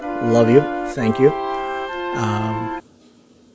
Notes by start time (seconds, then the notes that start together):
0.00 D4 F4 B4 F5
0.96 E4 G4 C5 G5
1.87 F4 A5
2.36 E4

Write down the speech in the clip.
Love you. Thank you. Um,